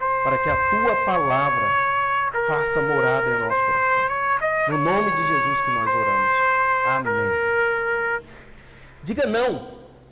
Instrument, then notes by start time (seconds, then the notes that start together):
trumpet
0.00 C5
1.12 C#5
2.34 A#4
3.50 C5
4.09 C#5
4.41 D#5
4.71 C#5
5.86 C5
7.05 A#4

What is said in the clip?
para que a tua palavra faça morada em nosso coração. No nome de Jesus que nós oramos. Amém. Diga não